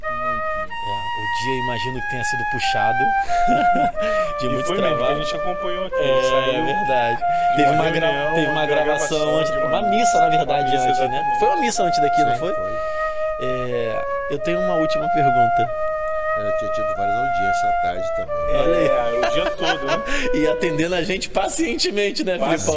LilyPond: \new Staff \with { instrumentName = "flute" } { \time 4/4 \tempo 4 = 92 dis''4 ais''2 gis''4 | g''4 f''4 dis''8 d''4.~ | d''4 c''4 gis''4 f''4 | gis''2 dis''4 f''4 |
fis''4 gis''4 f''4 dis''4~ | dis''4 cis''4 dis''4 f''4 | dis''2 f''4. e''8 | d''2 cis''4 b'4 | }